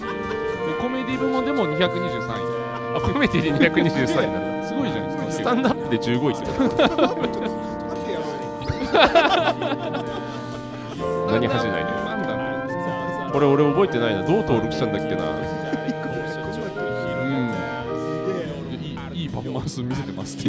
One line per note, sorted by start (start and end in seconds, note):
0.00 0.27 G3
0.00 0.56 G4
0.00 1.16 A#4
0.00 1.13 D5
0.27 0.56 A3
0.57 1.14 A#3
0.57 3.45 F4
1.13 2.31 A3
1.13 1.45 C5
1.13 2.28 F5
1.47 1.71 D5
1.71 2.28 C5
2.30 3.46 A#3
2.30 10.97 A#4
2.30 3.45 D5
3.45 5.76 D#4
3.45 4.60 D#4
3.45 5.78 G5
4.60 5.72 D#3
5.72 10.92 A#3
5.72 10.95 D4
5.72 11.54 F5
10.96 11.54 A3
10.96 12.12 F4
10.96 11.51 C5
11.51 12.12 A#3
11.51 12.08 D5
11.51 12.68 G5
12.09 12.70 C4
12.09 12.69 E4
12.09 13.24 C5
12.68 13.27 F3
12.68 13.85 F4
12.68 13.25 A5
13.27 13.84 A#3
13.27 16.74 A#4
13.27 13.86 D5
13.84 16.72 D#3
13.84 17.28 D#4
13.84 16.75 G5
16.72 17.00 G#3
16.72 17.32 C5
16.72 17.87 F5
17.00 17.29 F3
17.28 17.86 A#3
17.28 17.85 D4
17.28 18.47 A#4
17.85 18.44 D#3
17.85 18.43 G4
17.85 18.45 D#5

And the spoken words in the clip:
でコメディ部門でも223位 あコメディで223位なんだ。すごいじゃないですか。スタンドアップで15位ってこと。何恥じないこれ俺覚えてないな。どう登録したんだっけな。うん。すげえ。いいいいパフォーマンス見せてますって。